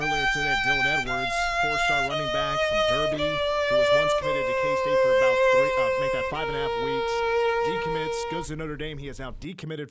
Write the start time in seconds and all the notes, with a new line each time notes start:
0.00 G5
1.06 F5
2.10 D#5
3.18 D5
4.22 C5
6.34 A#4